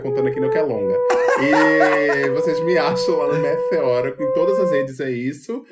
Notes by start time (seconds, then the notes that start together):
0.00 G#4
0.33 A4
0.69 B4
1.39 C#5
2.12 B4
4.17 C5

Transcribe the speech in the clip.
contando aqui não, que é longa. E vocês me acham lá no Meteoro, em todas as redes é isso.